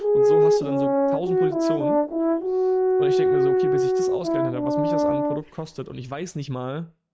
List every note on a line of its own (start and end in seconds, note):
0.00 0.60 G#4
0.60 1.21 C#4
1.23 1.51 F#4
1.51 1.78 E4
1.78 2.08 D4
2.10 2.40 E4
2.40 4.22 F#4
4.22 4.52 E4
4.52 5.43 D4